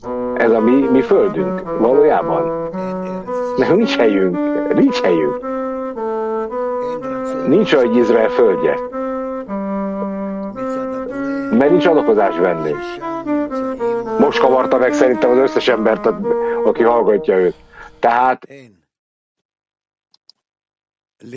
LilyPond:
\new Staff \with { instrumentName = "bassoon" } { \time 4/4 \tempo 4 = 111 b,4 b8 ais8 gis8 fis8 e8 dis8 | e4 fis4 b4 cis'4 | d'4 b4 c'4 a4 | b4 c'4. b4.~ |
b8 c'4 g2 c'8~ | c'8 cis'4 d'4 e'4 f'8 | e'8 d'8 c'8 ais8 a8 ais8 c'8 d'8 | dis'4 gis4 ais4 dis4 | }